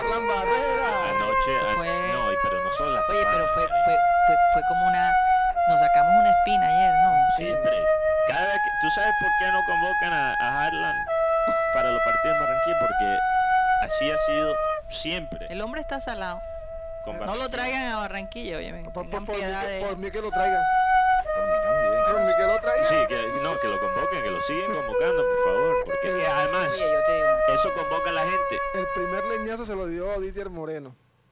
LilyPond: \new Staff \with { instrumentName = "flute" } { \time 4/4 \tempo 4 = 65 ais'4 c''4 cis''4 dis''4 | f''4 fis''4 f''4 fis''4 | dis''4 gis''2. | e''2 fis''4 dis''4 |
e''1~ | e''2 fis''4 dis''4 | e''8 dis''8 cis''2 b'4 | cis''4 dis''4 cis''2 | }